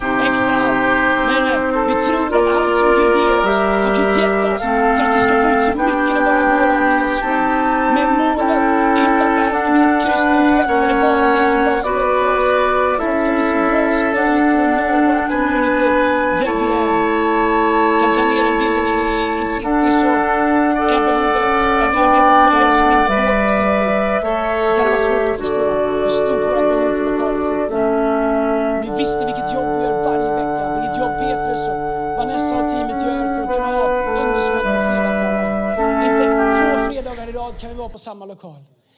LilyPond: <<
  \new Staff \with { instrumentName = "flute" } { \time 4/4 \tempo 4 = 52 c''2 d''4 e''4 | f''4 g''4~ g''16 a''4 g''8.~ | g''16 fis''2 d''4 e''8.~ | e''16 fis''4 gis''4 a''4.~ a''16~ |
a''4 fis''2 g''8 fis''8 | e''2 d''2 | e''4 fis''2.~ | fis''2 e''2 | }
  \new Staff \with { instrumentName = "oboe" } { \time 4/4 g'4. a'8 ais'2 | a'4 g'2~ g'16 a'8.~ | a'8. b'8 cis''4 b'4 a'8.~ | a'4~ a'16 b'4 cis''4.~ cis''16~ |
cis''4 a'4 d''2~ | d''4 cis''4 a'2~ | a'1~ | a'4 b'2 a'8 g'8 | }
  \new Staff \with { instrumentName = "clarinet" } { \time 4/4 dis'2 f'4 g'4 | c'4 d'4~ d'16 dis'4 e'8.~ | e'16 d'4 cis'4 fis'4 e'8.~ | e'16 d'2 e'4.~ e'16~ |
e'4 d'4 a'4 d'4 | b'4 a'8 g'8 fis'2 | cis'4 d'2.~ | d'2. cis'4 | }
  \new Staff \with { instrumentName = "bassoon" } { \time 4/4 c4 c'4 ais4 g4 | a4 b4~ b16 c'4 cis'8.~ | cis'16 d'4 ais4 b4 cis'8.~ | cis'16 d'4 b4 a4.~ a16~ |
a4 d'4. cis'8 b8 a8 | g4 a4 d4 d'4 | a4 d2. | d'8 cis'8 b8 a8 g4 a4 | }
>>